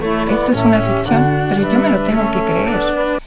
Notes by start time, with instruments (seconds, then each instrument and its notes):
0.00 double bass A3, cello A3, saxophone E4, flute C#5
0.26 cello B3, flute D5
0.52 double bass A2, cello C#4, saxophone A4, flute E5
0.81 saxophone G4
1.04 double bass D3, cello D4, saxophone F#4, flute F#5
1.60 double bass G3, saxophone B4, flute E5
2.12 double bass A3, cello C#4, saxophone A4
2.67 double bass B3, cello D4, flute D5
2.94 saxophone B4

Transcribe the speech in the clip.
Esto es una ficción, pero yo me lo tengo que creer.